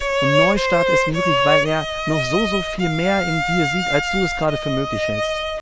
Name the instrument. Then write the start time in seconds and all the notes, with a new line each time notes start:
violin
0.00 C#5
0.55 C5
1.14 C#5
1.65 D#5
2.79 F5
4.48 D#5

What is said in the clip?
Und Neustart ist möglich, weil er noch so, so viel mehr in dir sieht, als du es gerade für möglich hältst.